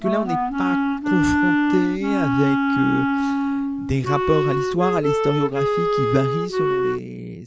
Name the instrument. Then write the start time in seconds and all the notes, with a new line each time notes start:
clarinet
0.00 A3
0.25 B3
0.50 C#4
1.01 D4
1.98 C#4
4.03 F#4
4.76 G#4
5.01 A4
5.52 G#4
6.49 F#4